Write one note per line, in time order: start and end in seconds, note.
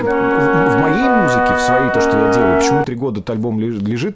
0.00 0.94 A#3
0.00 0.97 C#4
0.00 2.84 F#4
0.00 0.98 C#5
0.97 1.91 B3
0.97 1.92 B3
0.97 2.38 D#5
1.91 2.84 A#3
1.91 2.84 C#4
2.38 2.62 E5
2.62 2.84 F#5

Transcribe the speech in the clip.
в моей музыке, в своей, то, что я делаю, почему три года этот альбом лежит